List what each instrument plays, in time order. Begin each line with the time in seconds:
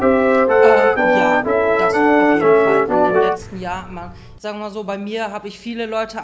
0.00 tuba C4, trombone G4, horn C5, trumpet E5
0.47 tuba A3, trombone A4, trumpet F#5
0.96 tuba B3, trombone D4, horn B4, trumpet G5
1.43 tuba C#4, trombone E4, horn A4, trumpet E5
1.91 trombone D4, tuba D4, trumpet F#5
2.40 tuba A3, trombone C#4, trumpet E5
2.65 horn G4
2.87 tuba B3, trombone D4, horn F#4, trumpet D5
3.11 tuba A3, trombone F#4